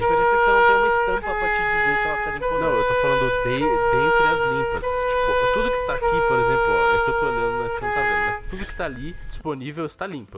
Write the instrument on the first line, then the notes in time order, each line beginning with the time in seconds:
oboe
0.00 A#4
1.22 G#4
2.41 B4
3.59 A#4
4.82 B4
6.01 A#4
7.81 G#4